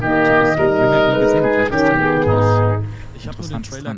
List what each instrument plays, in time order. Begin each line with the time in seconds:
0.00 tuba D#3, horn A#3, oboe G4, flute D#5
0.57 tuba G3, horn D#4, oboe A#4
1.12 tuba G#3, flute B4
1.42 oboe G#4
1.69 tuba D#3, horn C#4, oboe G4, flute A#4
1.95 horn B3, flute G#4
2.25 tuba G#2, oboe D#4